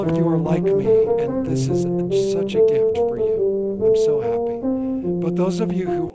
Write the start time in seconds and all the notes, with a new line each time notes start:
0.02 E3
0.44 F3
0.62 G3
0.84 A3
1.06 A#3
1.27 C4
1.47 C3
1.68 F3
2.09 G3
2.53 A3
2.94 A#3
3.17 A3
3.37 G3
3.80 A3
4.22 A#3
4.62 C4
5.02 F3
5.86 F4